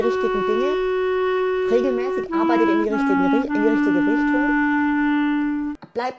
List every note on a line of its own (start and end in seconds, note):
0.00 2.27 F#4
2.28 2.85 E4
2.87 3.45 C#4
3.46 5.75 D4